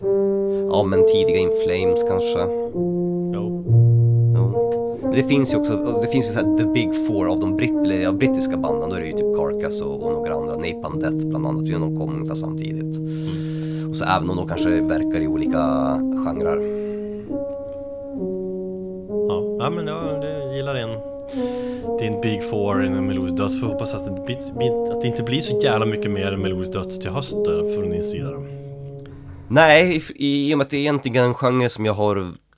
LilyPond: \new Staff \with { instrumentName = "tuba" } { \time 4/4 \tempo 4 = 66 g4 a4 ais4 f4 | ais,4 ais8 c'8 d'8 ais8 dis'4~ | dis'8 d'8 c'8 ais8 gis4 ais4 | dis1 |
dis'4 c'4 gis4 cis'4 | fis4 gis4 cis'4. b8 | ais4 c'4 cis'4 ais4 | gis4 fis4 gis4 cis4 | }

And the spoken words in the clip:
Ja men tidiga In Flames kanske. Jo. Jo. Men det finns ju också, det finns ju så här the big four av de britt, eller, ja, brittiska banden, då är det ju typ Carcass och, och några andra, Napalm Death bland annat, de kom ungefär samtidigt. Mm. Och så även om de kanske verkar i olika genrer. Ja, ja men jag, jag gillar din, din Big Four inom Melodisk Döds. Får hoppas att det, att det inte blir så jävla mycket mer Melodisk Döds till hösten från din sida. Nej, i, i och med att det är egentligen en genre som jag har